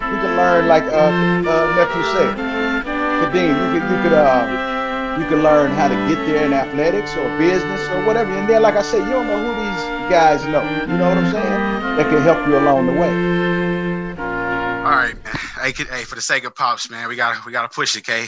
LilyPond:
<<
  \new Staff \with { instrumentName = "oboe" } { \time 4/4 \tempo 4 = 127 a'2 c''4 d''4 | e''4 f''4 d''4 e''4 | f''4 e''2 d''4 | e''2 fis''2~ |
fis''2. f''4~ | f''2 g''4 f''4 | dis''2 d''4 c''4~ | c''2 ais'2 | }
  \new Staff \with { instrumentName = "oboe" } { \time 4/4 e'2 a'4 ais'4~ | ais'4 a'4 g'2~ | g'1 | b'4 a'2.~ |
a'1 | ais'2. a'4 | g'4 f'4. g'8 a'4~ | a'2 f'2 | }
  \new Staff \with { instrumentName = "viola" } { \time 4/4 c'2 f'2 | g'4 c'4 d'4 c'4 | b4 c'2 d'4~ | d'4 cis'4 d'2~ |
d'1~ | d'2 dis'8 d'8 c'4 | ais4 c'4 d'8 e'8 f'4~ | f'2 cis'2 | }
  \new Staff \with { instrumentName = "cello" } { \time 4/4 a2 f4 ais4 | a8 g8 a4 b4 a4 | g4 c'2 b4 | g4 a4 d2~ |
d2. d'4 | ais2 dis4 f4 | g4 a4 ais4 f4~ | f2 ais,2 | }
>>